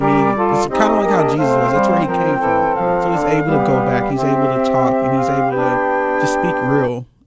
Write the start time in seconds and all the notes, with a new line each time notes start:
0.00 G3 G4 A#4 D5
0.34 F4 A4
0.68 C4 D#4 G4 D#5
1.03 A#3 D4
1.36 A3 C4 C5 F5
1.73 G3
2.05 F3 A#4 G5
2.38 E3 A4
2.75 F3 F5
3.11 D3
3.44 G3 B3 G4
4.13 C4 E5
5.16 F5
5.49 B3 D4 G5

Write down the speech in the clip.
me. It's kind of like how Jesus was. That's where he came from. Mm. So he's able to go back. He's able to talk, and he's able to just speak real